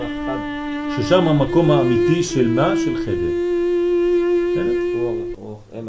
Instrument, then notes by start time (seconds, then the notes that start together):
viola
0.00 D4
1.48 F4
2.30 E4
3.07 F4